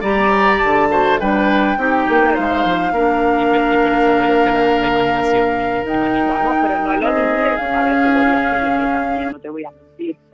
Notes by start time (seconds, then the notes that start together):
0.00 G3 G4 D5 A#5
0.58 D3 A5
0.89 F#4 C5
1.19 G3 D4 B4 G5
1.77 C4 D#4 G4
2.08 A#3
2.34 G#3 C5 F5
2.64 F3
2.91 A#3 D4 A#4
5.84 D#4 G5
7.00 C4 G#4 D#5
7.56 C#4 F5